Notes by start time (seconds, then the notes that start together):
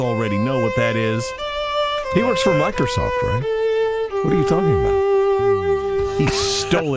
0.02 C5
1.38 D5
2.03 C5
2.72 B4
3.41 A4
4.10 G4